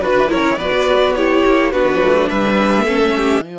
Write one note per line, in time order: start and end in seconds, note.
0.00 0.30 D4
0.00 0.27 F#4
0.00 0.27 B4
0.00 0.31 B4
0.27 0.57 C#4
0.27 0.56 E4
0.27 0.56 A#4
0.27 0.58 C#5
0.57 1.43 B3
0.57 1.16 F#4
0.57 1.14 B4
0.57 1.15 D5
1.15 1.72 E4
1.15 1.72 G4
1.15 1.71 C#5
1.45 1.73 A#3
1.71 2.01 B3
1.71 2.85 D4
1.71 2.29 F#4
1.71 2.29 B4
2.02 2.30 A3
2.29 2.86 G3
2.29 2.83 B4
2.29 3.42 E5
2.83 3.42 A3
2.83 3.42 C#4
2.83 3.11 A4
3.16 3.42 G4